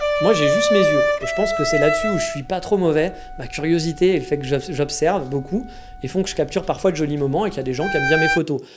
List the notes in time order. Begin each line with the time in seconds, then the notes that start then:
0.00 D5
1.21 E5
2.41 F#5
7.79 G5